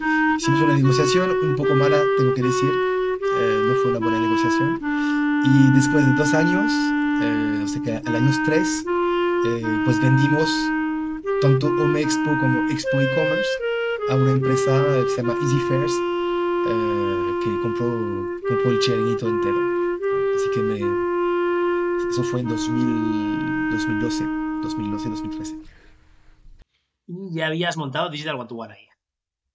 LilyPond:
\new Staff \with { instrumentName = "clarinet" } { \time 4/4 \tempo 4 = 75 dis'8 e'8 fis'4 g'4 fis'4 | g'4 e'4 d'2~ | d'2 dis'4 f'4 | dis'2 g'8 f'8 dis'4 |
c''4 ais'8 gis'8 g'4 f'4~ | f'2. g'4 | f'4 g'4 f'2 | dis'1 | }